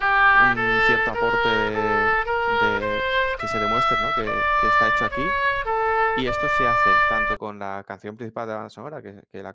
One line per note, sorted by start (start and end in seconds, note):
0.00 0.55 G4
0.55 1.12 A4
1.14 1.70 A#4
1.73 2.25 A4
2.25 2.80 A#4
2.80 3.37 C5
3.38 4.23 E5
4.25 5.10 D5
5.10 5.65 C#5
5.65 6.21 A4
6.26 7.37 D5